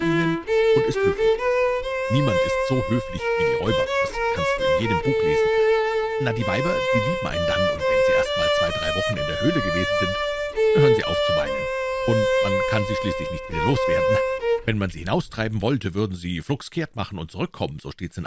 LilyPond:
\new Staff \with { instrumentName = "violin" } { \time 4/4 \tempo 4 = 131 e'4 a'4 g'8 a'8 b'4 | c''2. ais'4 | c''8 cis''8 ais'8 cis''8 c''8 ais'8 a'4~ | a'2 c''2 |
d''4 c''4 d''4 dis''4 | d''2. a'4 | d''4 c''2.~ | c''4. ais'8 c''4. ais'8 | }